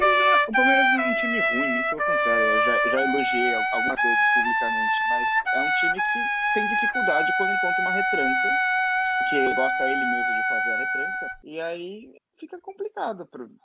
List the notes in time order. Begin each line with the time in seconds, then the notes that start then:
0.00 D5
0.53 G5
0.98 E5
1.98 D5
2.96 F#5
3.96 G#5
4.44 A5
5.45 F#5
5.97 G#5
6.93 F#5